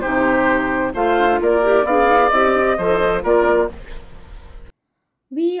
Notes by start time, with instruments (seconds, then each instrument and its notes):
0.00 bassoon C3, clarinet D#4, oboe G4, flute C5
0.93 bassoon A3, clarinet F4, oboe C5, flute F5
1.40 bassoon A#3, oboe A#4, flute D5
1.62 clarinet G4
1.84 bassoon B3, clarinet G#4, oboe D5, flute F5
2.29 bassoon C4, clarinet G4, flute D#5
2.77 bassoon F3, clarinet A4, oboe C5
3.22 bassoon A#3, clarinet F4, oboe A#4, flute D5